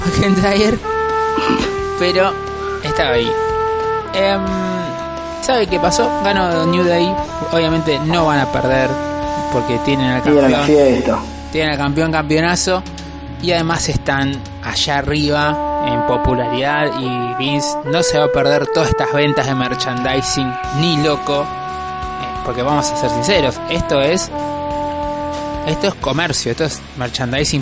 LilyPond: \new Staff \with { instrumentName = "trombone" } { \time 4/4 \tempo 4 = 74 g'4 a'4 g'4. a'16 ais'16 | a'4 e'2 d'4 | c'8 d'8 e'4 d'2~ | d'4 cis'2.~ |
cis'2. d'4~ | d'8 e'8 fis'8 d'8 b'4 a'4 | fis'1 | d'4 e'4 d'2 | }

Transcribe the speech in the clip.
McIntyre, pero estaba ahí. Em, ¿Sabe qué pasó? Ganó New Day, obviamente no van a perder porque tienen al campeón, tienen al campeón campeonazo y además están allá arriba en popularidad y Vince no se va a perder todas estas ventas de merchandising ni loco eh, porque vamos a ser sinceros esto es esto es comercio esto es merchandising